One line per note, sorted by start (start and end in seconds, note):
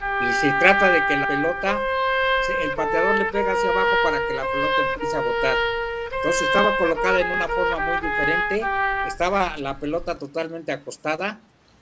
0.00 1.66 G4
1.66 2.76 C5
2.76 3.32 A4
3.33 4.41 A#4
4.41 4.96 C5
4.99 6.10 A#4
6.11 6.94 C5
6.95 7.19 A#4
7.19 7.47 G#4
7.47 7.75 A#4
7.76 8.01 G4
8.01 8.57 G#4
8.61 9.16 G4